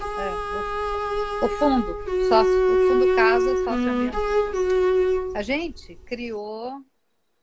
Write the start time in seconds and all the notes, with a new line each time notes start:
0.00 G#4
2.07 F#4
3.68 B3
4.13 G#4
4.52 F#4